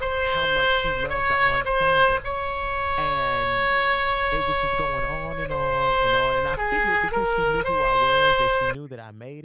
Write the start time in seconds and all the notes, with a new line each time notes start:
0.00 C5
1.09 C#5
1.65 C5
2.24 C#5
5.49 C5
6.57 G#4
7.11 A#4
7.64 C5